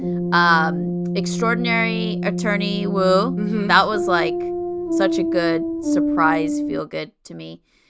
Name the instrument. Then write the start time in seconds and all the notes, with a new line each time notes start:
tuba
0.00 F3
3.92 F4
4.86 E4
5.82 D4